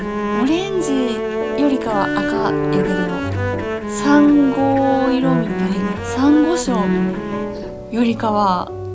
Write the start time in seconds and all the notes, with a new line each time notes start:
0.00 G#3
0.46 A3
1.92 D4
2.37 D3
2.87 D4
3.09 C#4
3.35 B3
3.60 A3
3.81 G#3
4.29 A#3
4.77 B3
5.22 E3
5.48 F#3
5.73 G#3
5.97 A#3
6.19 B3
6.66 F#3
7.14 G#3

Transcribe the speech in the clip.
オレンジよりかは赤やけどサンゴ色みたいなサンゴ礁よりかは